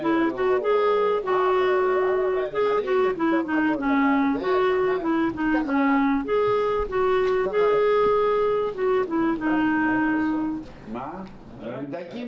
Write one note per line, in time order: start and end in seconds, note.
0.00 0.31 E4
0.34 0.60 F#4
0.60 1.22 G#4
1.22 2.47 F#4
2.51 2.83 G#4
2.83 3.14 F#4
3.15 3.44 E4
3.44 3.75 D#4
3.77 4.39 C#4
4.39 5.00 F#4
5.00 5.31 E4
5.33 5.63 D#4
5.63 6.24 C#4
6.24 6.87 G#4
6.88 7.49 F#4
7.49 8.74 G#4
8.74 9.05 F#4
9.07 9.37 E4
9.37 10.62 D#4